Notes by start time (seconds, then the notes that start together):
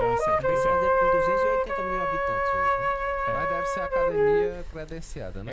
0.00 A#4
0.19 D#5
0.42 C5
1.68 C#5
3.91 C5
4.09 G#4